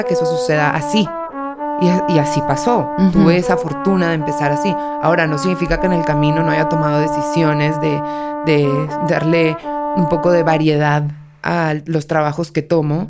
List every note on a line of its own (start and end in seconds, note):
0.00 0.52 B3
0.52 0.78 C#4
0.78 1.04 D4
1.04 1.30 E4
1.31 1.57 C#4
1.57 3.12 D4
3.12 3.38 C#4
3.39 3.65 B3
3.69 4.18 C#4
4.18 5.22 D4
5.25 5.74 C#4
5.74 8.61 D4
8.61 8.87 C4
8.89 9.12 D4
9.12 9.62 E4
9.62 10.67 D4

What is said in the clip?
a que eso suceda así. Y, así pasó. Tuve esa fortuna de empezar así. Ahora, no significa que en el camino no haya tomado decisiones de, de darle un poco de variedad a los trabajos que tomo.